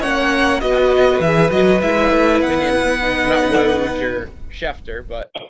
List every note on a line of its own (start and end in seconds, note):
0.00 0.61 A#3
0.00 0.61 C#4
0.00 0.60 C#5
0.00 0.60 F#5
0.60 1.20 B3
0.60 1.21 F#4
0.60 4.23 B4
0.60 1.20 D#5
1.20 1.50 E3
1.20 1.50 G#4
1.20 1.50 E5
1.50 1.81 F#3
1.50 1.80 F#4
1.50 1.81 D#5
1.81 2.11 G#3
1.81 3.01 E4
1.81 2.41 E5
2.11 2.40 A3
2.40 4.20 B3
2.40 4.21 F#5
3.01 4.21 D#4